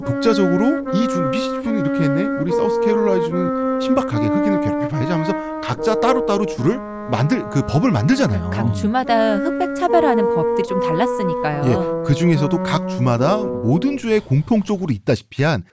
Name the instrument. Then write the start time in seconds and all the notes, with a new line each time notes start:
bassoon
0.00 C#4
0.84 C4
1.63 C#4
2.48 A#3
3.29 C4
4.10 D4
4.91 D#4
5.76 D#3
6.56 G#3
9.02 C#4
9.86 A#3
10.66 B3
11.51 E3
12.33 F#3
13.14 B2